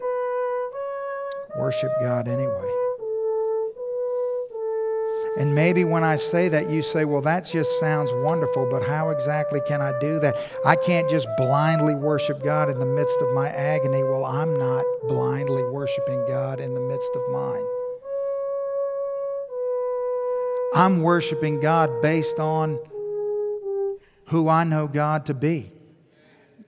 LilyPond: \new Staff \with { instrumentName = "horn" } { \time 4/4 \tempo 4 = 80 b'4 cis''4 dis''4 cis''8 b'8 | a'4 b'4 a'2~ | a'2 b'2 | d''2 c''4 e''4 |
d''8 c''8 b'4 c''4 b'4 | a'8 b'8 cis''4 b'2 | cis''2 b'2 | ais'2~ ais'8 gis'4 g'8 | }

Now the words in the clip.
worship God anyway. And maybe when I say that, you say, well, that just sounds wonderful, but how exactly can I do that? I can't just blindly worship God in the midst of my agony. Well, I'm not blindly worshiping God in the midst of mine. I'm worshiping God based on who I know God to be,